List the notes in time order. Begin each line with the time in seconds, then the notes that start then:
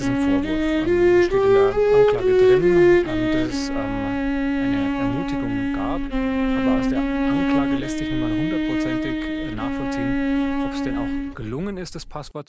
0.00 C#4
0.43 D#4
0.85 F4
1.30 G4
1.72 G#4
2.19 F#4
2.60 F4
3.05 D#4
3.49 C#4
6.10 C4
6.94 C#4
7.81 D#4
9.58 C#4